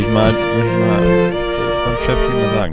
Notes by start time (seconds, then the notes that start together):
0.00 A#3 F4 A#4 D5
0.65 F3 C5
1.00 A4
1.31 A#3 A#4 D5
1.97 A3 G4 D#5
2.31 G3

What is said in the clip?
ich mal, ich, würde ich mal beim Chef hier mal sagen,